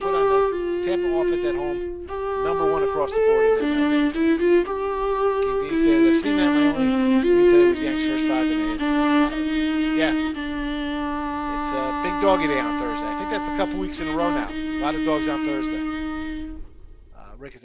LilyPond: \new Staff \with { instrumentName = "viola" } { \time 4/4 \tempo 4 = 116 g'4 f'2. | g'2 a'4 d'4 | e'8 f'8 g'2 e'4 | d'4 c'4 f'4 dis'4~ |
dis'4 d'4 dis'2 | d'1~ | d'2. dis'8 d'8 | dis'1 | }